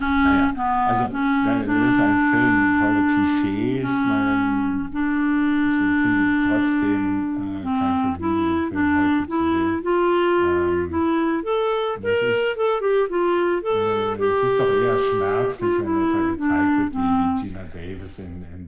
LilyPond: \new Staff \with { instrumentName = "clarinet" } { \time 4/4 \tempo 4 = 110 cis'4 b4 cis'4 d'4~ | d'2. cis'4~ | cis'4 d'2.~ | d'2 c'4 e'4 |
d'4 e'4 f'2 | e'4 a'4 ais'4 a'8 g'8 | f'4 a'4 g'2~ | g'8 f'8 e'4 d'4 c'4 | }